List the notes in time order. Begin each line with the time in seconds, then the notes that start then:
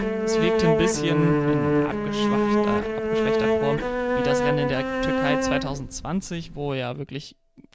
0.00 A3
0.94 D3
1.90 G#3
2.82 A3
3.81 B3
4.74 C4